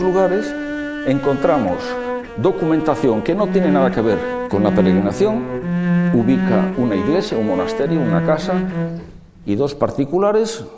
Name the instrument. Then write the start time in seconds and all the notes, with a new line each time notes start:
cello
0.00 D4
1.11 C#4
1.68 B3
2.25 A#3
3.36 F#3
3.94 B3
4.50 F#3
5.06 B2
5.61 F3
6.17 F#3
6.73 G#3
7.33 A3
7.84 E3
8.41 F#3
8.70 E3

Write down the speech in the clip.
lugares encontramos documentación que no tiene nada que ver con la peregrinación, ubica una iglesia, un monasterio, una casa, y dos particulares